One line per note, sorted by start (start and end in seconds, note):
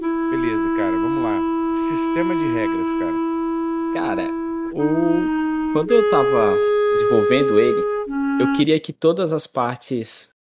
0.00 4.72 E4
4.75 5.86 D#4
5.86 8.07 G#4
8.07 8.62 C#4